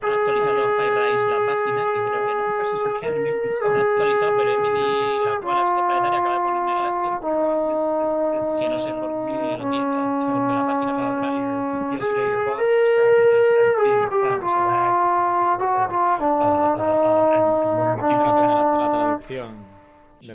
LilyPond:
\new Staff \with { instrumentName = "trombone" } { \time 4/4 \tempo 4 = 100 gis'1~ | gis'4 ais'4 gis'2~ | gis'4 f'2. | dis'1 |
cis'1 | gis'4 ais'2 gis'8 g'8 | f'2 fis'8 f'8 d'4 | dis'2 d'2 | }